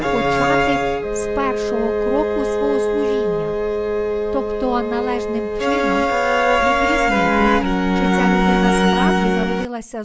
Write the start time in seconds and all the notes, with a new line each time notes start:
0.00 C#3 G#4 C#5 F5
1.01 G#3 C5 D#5
5.59 C#4 C#5 F5
6.10 B3
6.61 A#3 C#4
7.10 G#3 B4
7.61 F#3 A#4 F#5